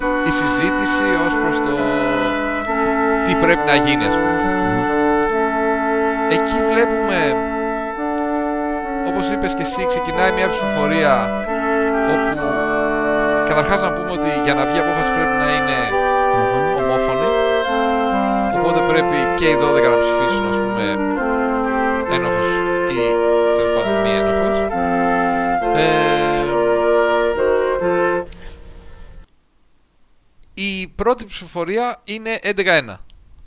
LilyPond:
<<
  \new Staff \with { instrumentName = "flute" } { \time 4/4 \tempo 4 = 68 b'2 e''2 | fis''2 e''2~ | e''4 fis''2. | e''2 d''2 |
fis''2 g''4 e''4 | f''2 d''4 ais'4 | c''2 d''4 e''4 | f''2 d''4 c''4 | }
  \new Staff \with { instrumentName = "oboe" } { \time 4/4 fis'2 b'4 a'4~ | a'1~ | a'2. b'4~ | b'4 a'8 g'8 fis'2 |
d''2. c''4~ | c''4 ais'8 a'8 ais'2 | f'8 g'8 a'4 ais'2 | a'4 c''4 ais'4. a'8 | }
  \new Staff \with { instrumentName = "clarinet" } { \time 4/4 d'2. cis'4 | d'2 cis'2~ | cis'4 d'2.~ | d'4 cis'4 a2 |
a'2 g'2 | c'4 f'2~ f'8 dis'16 d'16 | c'4 f'2 g'4 | c'4 f'2 fis'8 f'8 | }
  \new Staff \with { instrumentName = "bassoon" } { \time 4/4 b4. a8 gis4 a4 | d8 e8 fis8 d8 a2~ | a4 d'4 cis'4 b8 a8 | g4 a4 d2 |
d'4 c'4 b4 c'8 ais8 | a8 g8 f4 ais4 g4 | a4 f4 ais4 g4 | f4 a4 ais4 dis8 f8 | }
>>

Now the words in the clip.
η συζήτηση ως προς το τι πρέπει να γίνει ας πούμε εκεί βλέπουμε όπως είπες και εσύ ξεκινάει μια ψηφοφορία όπου καταρχάς να πούμε ότι για να βγει η απόφαση πρέπει να είναι Ομόφωνη. ομόφωνη. Οπότε πρέπει και οι 12 να ψηφίσουν ας πούμε ένοχος ή τέλος πάντων μη ένοχος. Ε, η πρώτη ψηφοφορία είναι 11-1